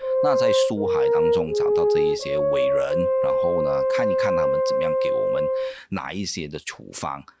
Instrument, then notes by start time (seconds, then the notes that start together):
horn
0.00 C5
0.76 A#4
1.46 G#4
2.19 C#5
2.87 C5